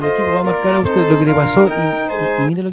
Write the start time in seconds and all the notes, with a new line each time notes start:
0.00 A3 F4 C5 D#5
0.43 A#3 A#4 D5
0.83 C4 D#4 A4 C5
1.26 D4 F4 A#4 F5
1.66 D#4 G5
2.07 G#3 C5 G#5